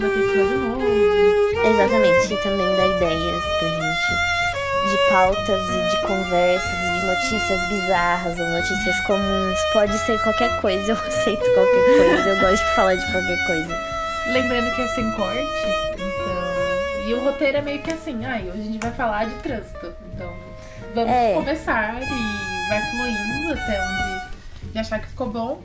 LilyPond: \new Staff \with { instrumentName = "violin" } { \time 4/4 \tempo 4 = 79 g'4 gis'4 ais'8 c''8 d''4 | dis''4 f''4 cis''4 dis''4 | f''2. fis''4 | dis''4 e''4 dis''4 b'4 |
e''4 fis''4 e''2 | dis''4 cis''2 dis''4~ | dis''1~ | dis''4 gis''2 fis''4 | }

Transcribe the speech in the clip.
vai ter episódio novo. Exatamente, e também dá ideias pra gente de pautas e de conversas e de notícias bizarras ou notícias comuns. Pode ser qualquer coisa, eu aceito qualquer coisa, eu gosto de falar de qualquer coisa. Lembrando que é sem corte, então. E o roteiro é meio que assim, ai, hoje a gente vai falar de trânsito. Então, vamos É. começar e vai fluindo até onde de achar que ficou bom,